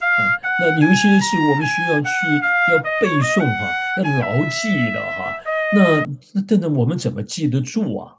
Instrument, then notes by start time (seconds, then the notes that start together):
trumpet
0.01 F5
0.42 F#5
0.80 G#5
1.20 A#5
1.60 G#5
2.04 F#5
2.42 F5
2.84 D#5
3.03 C#5
3.21 D#5
3.40 F#5
4.03 G#5
4.22 E5
5.45 D#5